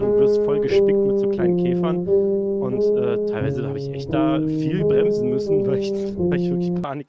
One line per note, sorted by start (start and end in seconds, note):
0.00 0.68 G#3
0.69 1.38 G3
1.38 2.06 F3
2.06 2.71 G3
2.71 3.39 G#3
3.39 4.08 C#3
4.08 4.77 D#3
4.78 5.45 G#3
5.45 6.13 G3
6.18 6.84 F3